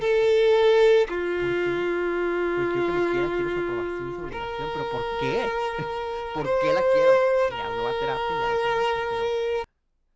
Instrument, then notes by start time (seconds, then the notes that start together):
violin
0.00 A4
1.09 F4
4.32 A#4
6.44 C5
7.50 A#4